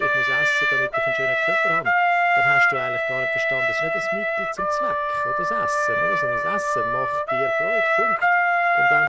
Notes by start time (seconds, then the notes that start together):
0.00 D5
0.93 E5
1.84 F5
2.74 E5
4.57 D5
7.27 E5
8.20 F5